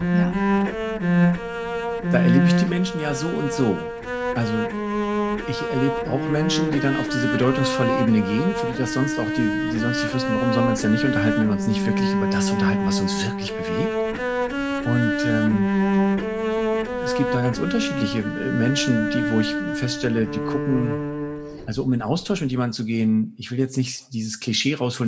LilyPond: \new Staff \with { instrumentName = "cello" } { \time 4/4 \tempo 4 = 89 f8 g8 a8 f8 ais4 f4 | ais2 b8 ais8 gis4 | ais4 dis4 dis'8 d'8 c'4 | ais4 dis'4. d'8 c'4 |
d'4 g2. | a4 b8 cis'8 d'4 g4 | a4 b4 cis'4 d'4~ | d'2 d2 | }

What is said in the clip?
Ja. Da erlebe ich die Menschen ja so und so. Also ich erlebe auch Menschen, die dann auf diese bedeutungsvolle Ebene gehen, für die das sonst auch, die, die sonst nicht wüssten, warum sollen wir uns ja nicht unterhalten, wenn wir uns nicht wirklich über das unterhalten, was uns wirklich bewegt. Und ähm, es gibt da ganz unterschiedliche äh, Menschen, die, wo ich feststelle, die gucken, also um in Austausch mit jemandem zu gehen, ich will jetzt nicht dieses Klischee rausholen,